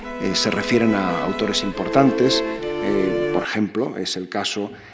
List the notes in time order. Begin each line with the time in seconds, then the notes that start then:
0.00 G#3 B3 B4 E5
1.72 A3 E4 A4 C5
2.57 D3 F4 D5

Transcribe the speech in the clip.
eh, se refieren a autores importantes. por ejemplo, es el caso